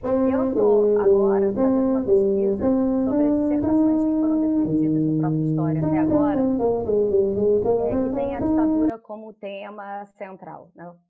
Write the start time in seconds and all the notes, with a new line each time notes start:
0.03 C4
0.55 G#3
1.02 G3
1.56 C4
2.06 G3
2.61 C4
3.10 D4
3.62 D#4
4.65 D#3
5.82 D#4
6.09 D4
6.34 C4
6.59 A#3
6.85 G#3
7.10 G3
7.35 G#3
7.64 A#3
7.90 C4
8.12 C#4
8.40 D#4